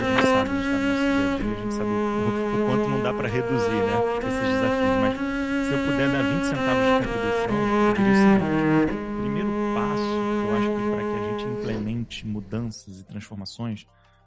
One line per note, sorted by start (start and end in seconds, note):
0.00 0.46 C4
0.46 1.39 C#4
1.41 3.28 G#3
3.28 4.21 A#3
4.21 5.15 C4
5.15 6.55 C#4
6.55 7.02 C4
7.04 7.48 A#3
7.48 7.95 G#3
7.96 8.40 G3
8.40 8.87 D#3
8.90 11.71 G#3